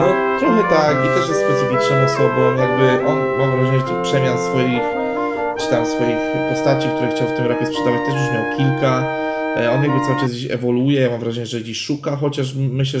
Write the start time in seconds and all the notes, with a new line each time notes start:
0.00 C4 E4 G4 C5
0.42 F3 F4 A4
0.61 B4 D5
0.86 C3 G4 C5 E5
1.27 G3 B4 D5
1.72 G#3 E4 E5
2.14 A3 A4 C5
2.53 B3 D4 G4 D5
2.99 C4 E5
3.42 C3
3.85 F3 A4 F5
4.73 A#3 D4 A#4
4.92 C4 D#4
5.12 D4 F4
5.35 A#3 D4
5.56 D#4 G5
7.49 G#5
7.73 D4 F4 A#5
8.13 G#5
8.57 D#4 G5
8.99 D#4
9.64 G#5
9.85 D4 F4 A#5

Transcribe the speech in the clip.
No trochę tak i też jest specyficzną osobą, jakby on, mam wrażenie, że tych przemian swoich czy tam swoich postaci, które chciał w tym rapie sprzedawać, też już miał kilka. E, on jakby cały czas gdzieś ewoluuje, ja mam wrażenie, że gdzieś szuka, chociaż myślę,